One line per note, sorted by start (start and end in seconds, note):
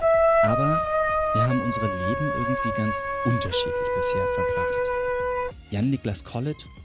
0.00 0.47 E5
0.47 1.47 D#5
1.48 3.48 C#5
3.50 5.50 B4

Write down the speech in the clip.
Aber wir haben unsere Leben irgendwie ganz unterschiedlich bisher verbracht. Jan-Niklas Collett